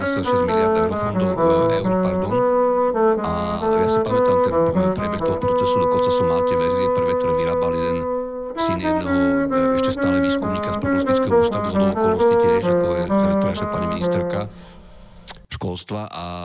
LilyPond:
\new Staff \with { instrumentName = "bassoon" } { \time 4/4 \tempo 4 = 133 cis'8 b8 a4 gis8 fis8 e4 | fis4 b4. a8 gis4 | a4 b4 e8 fis8 gis8 e8 | b1~ |
b2. e'8 dis'8 | cis'4 c'4 cis'4 gis4 | cis'8 c'8 ais8 gis8 g8 a8 ais4 | f4 g4 gis4 f4 | }